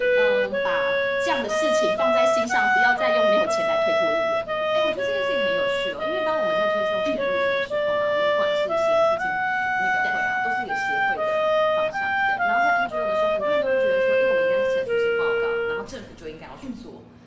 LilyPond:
\new Staff \with { instrumentName = "clarinet" } { \time 4/4 \tempo 4 = 121 b'4 cis''2 dis''4 | e''4 fis''4 dis''4 e''4~ | e''4 dis''4 cis''2 | dis''2~ dis''8 cis''4 d''8~ |
d''4. e''4 fis''4.~ | fis''4. g''4 dis''4. | g''4 f''4 dis''4 d''8 c''8~ | c''2 ais'2 | }